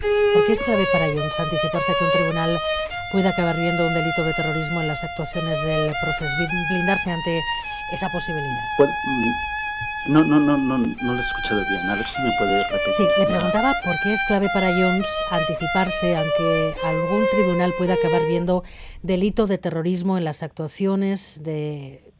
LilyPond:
\new Staff \with { instrumentName = "violin" } { \time 4/4 \tempo 4 = 104 gis'4 cis''4 dis''4 cis''4 | dis''4 f''2.~ | f''4~ f''16 dis''4 f''8 fis''8 gis''8.~ | gis''16 ais''4 gis''2~ gis''8.~ |
gis''2. g''4~ | g''4 f''4 d''4 dis''8 f''8 | g''4 f''4 dis''4 f''8 dis''8 | d''4 c''2 ais'4 | }